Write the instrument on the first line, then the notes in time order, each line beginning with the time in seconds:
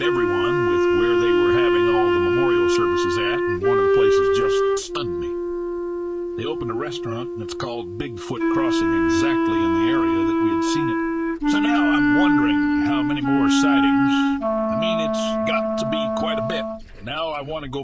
clarinet
0.00 F4
3.61 G4
4.81 F4
8.37 E4
11.41 D4
13.20 C#4
14.39 A3